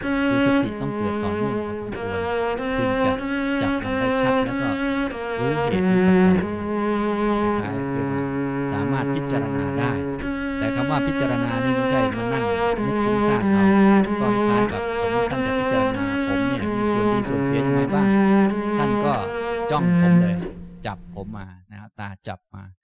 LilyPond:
\new Staff \with { instrumentName = "cello" } { \time 4/4 \tempo 4 = 94 cis'4 gis2 ais4 | c'4 cis'4 c'4 cis'4 | ais4 fis4 gis2 | cis1 |
cis'2 c'4 ais4 | gis4 g4 gis4 ais4 | c'4 cis'4 gis4 cis4 | g4 gis4 ais4 f4 | }